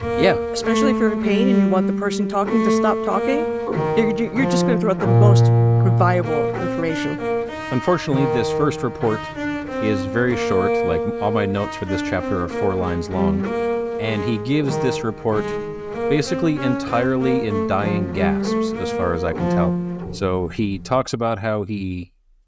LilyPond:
\new Staff \with { instrumentName = "double bass" } { \time 4/4 \tempo 4 = 96 ais4 a4 g2 | a4 ais4 dis4 f4 | ais,2 ais8 c'8 d'8 ais8 | dis'4 dis4. dis'8 d'8 c'8~ |
c'8 ais2 dis'8 d'8 c'8 | ais8 gis8 g8 ais4 gis4 dis8~ | dis8 gis4 ais8 c'8 cis'8 c'8 ais8 | a8 f8 g8 a8 ais4 f4 | }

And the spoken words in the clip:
Yeah. Especially if you're in pain and you want the person talking to stop talking, you're, you're just going to throw out the most viable information. Unfortunately, this first report is very short. Like all my notes for this chapter are four lines long. And he gives this report basically entirely in dying gasps, as far as I can tell. So he talks about how he,